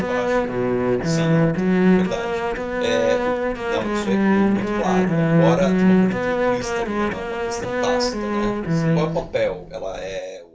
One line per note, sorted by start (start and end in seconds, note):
0.00 0.48 B3
0.48 0.99 B2
1.03 1.54 E3
1.56 2.05 F#3
2.05 2.56 A#3
2.56 3.56 B3
3.56 3.81 A#3
3.82 4.05 G#3
4.05 4.56 G3
4.61 4.84 G#3
4.84 5.08 F#3
5.08 5.58 E3
5.60 6.11 F#3
6.12 6.61 B3
6.61 6.86 A#3
6.86 7.12 G#3
7.12 7.63 A#3
7.63 8.12 B3
8.12 8.63 G#3
8.66 9.17 E3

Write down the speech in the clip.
abaixo Sim, da nota. Verdade. É, o, não, isso é muito claro, né? Embora tenha uma pergunta implícita ali, né? Uma, uma questão tácita, né? Sim. Qual é o papel? Ela é